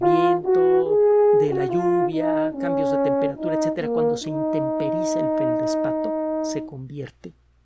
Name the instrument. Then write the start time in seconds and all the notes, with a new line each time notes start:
horn
0.01 F4
0.44 F#4
0.85 G#4
1.50 F#4
1.69 F4
2.11 D#4
2.51 C#4
3.35 D#4
3.79 A#3
4.21 D#4